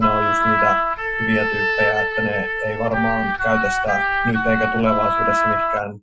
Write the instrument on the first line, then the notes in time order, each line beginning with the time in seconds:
oboe
0.00 E4
0.96 A4
2.92 G4
3.38 F#4
3.86 G4
4.33 F#4
4.85 E4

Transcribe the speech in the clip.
ne on just niitä hyviä tyyppejä, että ne ei varmaan käytä sitä nyt eikä tulevaisuudessa mikään